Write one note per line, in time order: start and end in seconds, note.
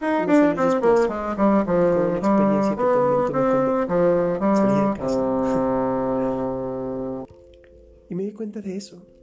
0.01 0.27 D#4
0.27 0.55 D4
0.56 0.81 C4
0.81 1.08 A#3
1.08 1.35 G#3
1.37 1.64 G3
1.66 2.21 F3
2.21 2.75 G3
2.75 3.31 B3
3.32 3.87 C4
3.88 4.39 F3
4.39 4.94 G3
4.99 7.25 C3